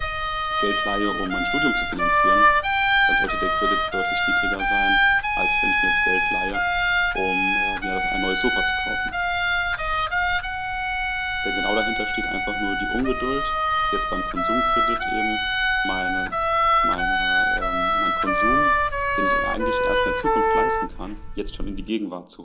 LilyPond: \new Staff \with { instrumentName = "oboe" } { \time 4/4 \tempo 4 = 92 dis''2 f''4 d''4 | g''4 dis''4 f''4 g''4 | gis''2 f''4 gis''4 | fis''2 f''4 dis''8 f''8 |
fis''1 | dis''2 e''4 fis''4~ | fis''4 e''4 fis''4 e''4 | d''4 cis''4 b'4 a'4 | }